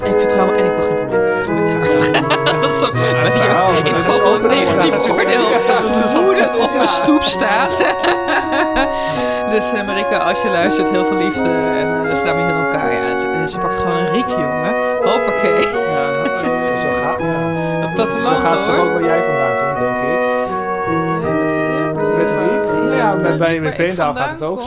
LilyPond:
<<
  \new Staff \with { instrumentName = "trumpet" } { \time 4/4 \tempo 4 = 82 gis'4. ais'8 b'4 cis''4 | dis''4 cis''4 fis''2 | gis''2 ais''2~ | ais''8 gis''2 fis''4.~ |
fis''8 f''4 fis''4 cis''4 dis''8~ | dis''8 e''4 fis''4 dis''4 gis''8~ | gis''4 fis''4 e''4 dis''4 | cis''4 dis''4 b'4 ais'4 | }
  \new Staff \with { instrumentName = "horn" } { \time 4/4 dis'2 gis'4 ais'4 | b'4 ais'8 b'8 cis''8 b'8 ais'4 | dis''4 cis''2~ cis''8 dis''8~ | dis''4. cis''8 b'8 ais'4 gis'8~ |
gis'4. fis'4 ais'4 b'8~ | b'4. cis''4 b'4.~ | b'8 ais'4 b'8 cis''4 b'4 | ais'2~ ais'8 gis'4 g'8 | }
  \new Staff \with { instrumentName = "trombone" } { \time 4/4 b4. ais8 gis8 b8 e'4 | fis'2 cis'4 fis'4~ | fis'4 f'4 fis'2~ | fis'4. f'4 fis'4 dis'8~ |
dis'8 cis'2 fis'4.~ | fis'8 gis'4 fis'2 e'8 | dis'8 cis'4. fis'2~ | fis'4 g'4 dis'2 | }
  \new Staff \with { instrumentName = "tuba" } { \time 4/4 gis4. fis8 e8 dis8 cis4 | b,4 fis8 gis8 ais4 fis4 | b4 cis'4 fis8 fis'8 f'8 dis'8 | cis'8 b4 cis'4 dis'4 c'8~ |
c'8 cis'4 ais4 fis4 b8~ | b8 ais8 gis8 ais4 b4 e8~ | e8 fis4 gis8 ais4 b4 | fis8 e8 dis4 gis4 dis4 | }
>>